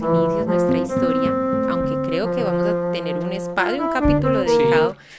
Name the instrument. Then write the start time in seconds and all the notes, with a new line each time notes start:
bassoon
0.00 E3
0.46 F3
0.87 C4
2.22 F3
3.56 F4
3.77 E4
3.99 D4
4.22 C4
4.45 A#3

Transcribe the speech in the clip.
inicios, nuestra historia, aunque creo que vamos a tener un espacio, un capítulo dedicado